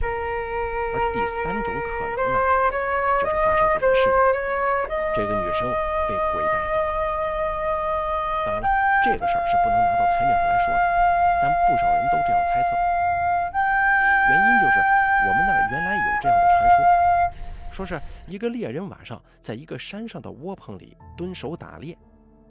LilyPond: \new Staff \with { instrumentName = "flute" } { \time 4/4 \tempo 4 = 111 ais'1 | c''4 cis''4 dis''4 c''4 | cis''4 dis''2.~ | dis''1 |
g''4 f''2.~ | f''1~ | f''4 g''2.~ | g''4 gis''4 f''2 | }